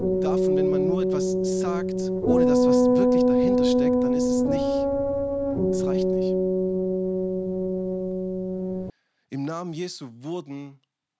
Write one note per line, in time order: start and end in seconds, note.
0.00 2.22 F#3
2.26 4.44 B3
4.44 5.56 C#4
5.56 8.89 F#3